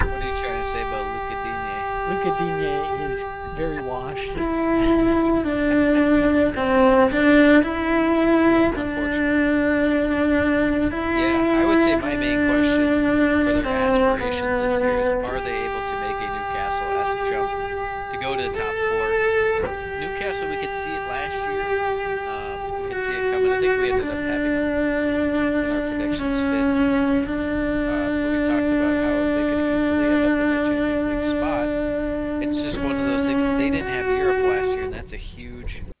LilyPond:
\new Staff \with { instrumentName = "cello" } { \time 4/4 \tempo 4 = 55 g'1 | e'4 d'4 c'8 d'8 e'4 | d'2 e'4 d'4~ | d'8 c'8 b4 g'2~ |
g'4 a'4 g'2~ | g'4 fis'4 d'2 | cis'4 d'2.~ | d'2 cis'4 fis'4 | }